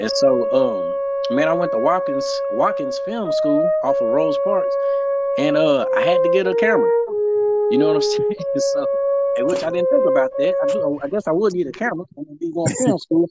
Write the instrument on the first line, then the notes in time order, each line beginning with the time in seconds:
horn
0.00 C#5
3.24 D#5
3.85 C#5
5.79 C5
6.43 A#4
7.07 G#4
8.37 C#5
9.68 C5
10.31 C#5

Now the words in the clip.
And so um man, I went to Watkins Watkins Film School off of Rosa Parks and uh I had to get a camera. You know what I'm saying? so which I didn't think about that. I do I guess I would need a camera and be going to film school.